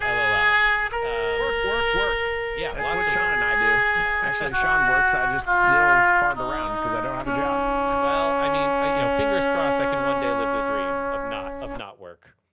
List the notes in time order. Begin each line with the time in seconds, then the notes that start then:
0.00 G#4
0.91 A#4
2.77 G#4
4.51 F#4
5.45 F4
6.34 D#4
7.24 C#4